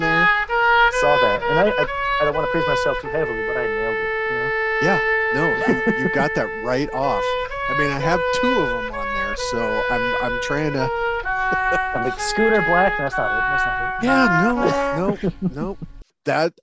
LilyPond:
\new Staff \with { instrumentName = "oboe" } { \time 4/4 \tempo 4 = 128 gis'4 ais'4 b'4 ais'8 b'8 | cis''4 b'4. a'4.~ | a'1~ | a'2. b'4 |
cis''4 b'2 cis''4 | b'2. ais'4 | fis'2 gis'2 | fis'2 f'4 cis'4 | }